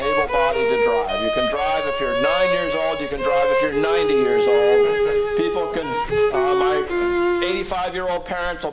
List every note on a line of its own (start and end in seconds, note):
0.00 0.27 C#5
0.28 0.51 B4
0.51 1.04 A#4
1.08 1.55 D#5
1.55 3.14 C#5
3.17 3.70 C5
3.70 5.81 G#4
5.81 6.07 A#4
6.09 6.33 G#4
6.33 6.86 F#4
6.89 7.68 F4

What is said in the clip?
able bodied to drive. You can drive if you're nine years old, you can drive if you're 90 years old. People can, uh, my 85 year old parents will